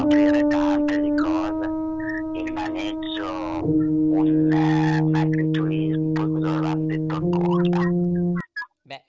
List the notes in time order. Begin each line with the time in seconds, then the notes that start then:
0.00 D4
1.21 D#4
3.64 D#3
7.21 F3